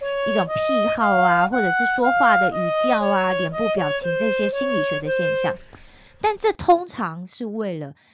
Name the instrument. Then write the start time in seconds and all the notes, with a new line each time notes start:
clarinet
0.00 C#5
0.47 D#5
0.99 F5
1.51 F#5
2.01 F5
2.51 D#5
3.00 C#5
3.51 D#5
3.76 C#5
4.02 C5
4.52 C#5
5.04 C5